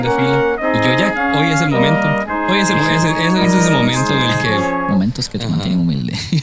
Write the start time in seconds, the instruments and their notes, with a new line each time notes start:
0.00 bassoon A#3, saxophone C#4, oboe A#4, trumpet F#5
0.57 bassoon C4, saxophone D#4, oboe G#4, trumpet D#5
1.14 saxophone C#4, bassoon C#4, trumpet F5
1.68 bassoon G3, saxophone A#3, oboe A#4, trumpet D#5
2.25 bassoon G#3, saxophone D#4, oboe G#4, trumpet C5
3.08 trumpet C#5
3.35 bassoon G3, oboe A#4, trumpet D#5
3.91 bassoon G#3, oboe G#4, trumpet C5
4.43 bassoon F3, saxophone C#4, trumpet C#5